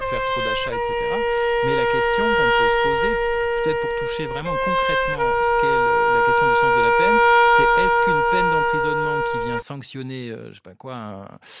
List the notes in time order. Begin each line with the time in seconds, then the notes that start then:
0.00 C5
0.71 A#4
4.44 C5
5.17 A#4